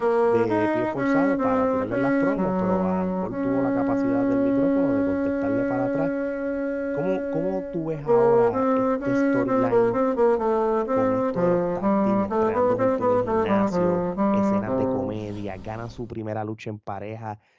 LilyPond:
\new Staff \with { instrumentName = "bassoon" } { \time 4/4 \tempo 4 = 127 ais4 dis'4 cis'4 c'4 | cis'4 fis2 cis'4~ | cis'1~ | cis'1~ |
cis'4 ais4 c'4 cis'4 | c'8 ais8 c'8 ais8 a4 c'4 | f4 g4 a8 b8 c'8 b8 | a8 g8 f4 g4 c4 | }